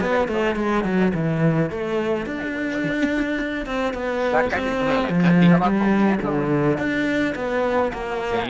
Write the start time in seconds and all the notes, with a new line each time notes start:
0.00 B3
0.28 A3
0.55 G#3
0.84 F#3
1.14 E3
1.70 A3
2.26 D4
3.66 C4
3.93 B3
4.53 C4
5.09 F3
5.62 G3
6.21 D3
6.78 D4
7.35 B3
7.93 A#3